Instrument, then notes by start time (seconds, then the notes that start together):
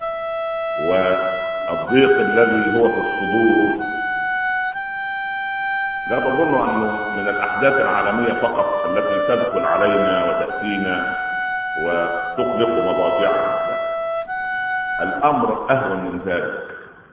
clarinet
0.00 E5
1.86 F#5
2.82 G5
3.78 F#5
4.73 G5
6.64 F#5
8.55 D5
9.50 E5
10.47 F#5
12.35 E5
14.26 F#5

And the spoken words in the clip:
والضيق الذي هو في الصدور لا تظنوا انه من الأحداث العالمية فقط التي تدخل علينا وتأتينا وتقلق مضاجعها الأمر أهون من ذلك.